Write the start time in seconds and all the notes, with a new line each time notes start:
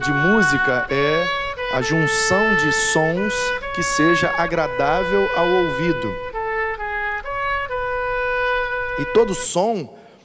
0.00 F#4
0.88 C#5
1.56 B4
1.79 A4
3.15 B4
3.61 C#5
4.52 B4
6.33 A4
6.78 G#4
7.24 C#5
7.69 B4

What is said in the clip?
de música é a junção de sons que seja agradável ao ouvido. E todo som